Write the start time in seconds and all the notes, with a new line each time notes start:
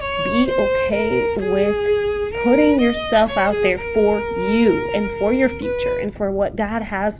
0.00 C#5
0.46 C5
0.91 A#4
1.40 G#4
2.31 A#4
2.78 D#5
3.27 C#5
3.50 G#4
3.76 A#4
5.61 B4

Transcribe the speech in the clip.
Be okay with putting yourself out there for you and for your future and for what God has